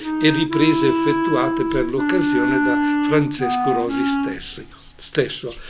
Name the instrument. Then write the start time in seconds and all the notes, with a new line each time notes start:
clarinet
0.00 D#4
0.48 E4
1.94 D4
3.37 B3
3.85 C#4